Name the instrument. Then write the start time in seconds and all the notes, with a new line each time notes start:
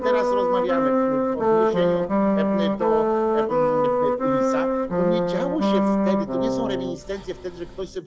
bassoon
0.00 B3
0.67 C4
1.39 A3
1.72 F3
2.08 G3
2.79 A3
3.48 B3
4.18 C4
4.89 F3
5.58 G3
6.25 C3